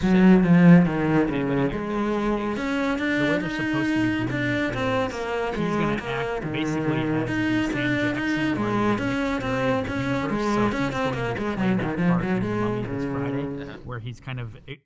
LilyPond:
\new Staff \with { instrumentName = "cello" } { \time 4/4 \tempo 4 = 140 fis4 f4 dis4 cis4 | gis2 cis'4 d'4 | dis'2 d'4 c'4 | ais4 gis4 ais4 dis4~ |
dis4 dis'4 d'4 dis'4 | gis4 cis'4 c'4 cis'4 | gis4 cis'8 c'8 ais8 gis8 fis8 dis8 | f8 fis8 gis4 cis2 | }